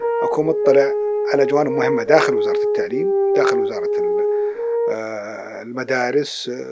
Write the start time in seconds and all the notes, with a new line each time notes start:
0.00 A#4
0.41 G#4
1.64 A#4
2.06 G#4
2.88 G4
3.70 G#4
4.55 A#4